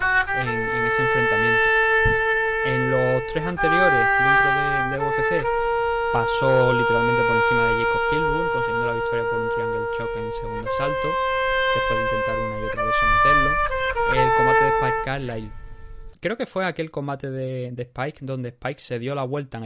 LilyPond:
\new Staff \with { instrumentName = "oboe" } { \time 4/4 \tempo 4 = 127 fis'8 g'8 a'2.~ | a'2.~ a'8 g'8~ | g'2~ g'8 a'4 ais'8~ | ais'1~ |
ais'1~ | ais'2~ ais'8 c''4.~ | c''2. d''4~ | d''4 c''8 ais'8 a'2 | }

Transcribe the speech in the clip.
en, ese enfrentamiento. En los tres anteriores dentro de, UFC pasó literalmente por encima de Jacob Kilburn, consiguiendo la victoria por un triangle choke en el segundo asalto después de intentar una y otra vez someterlo. El combate de Spike Carlyle, creo que fue aquel combate de, de, Spike donde Spike se dio la vuelta en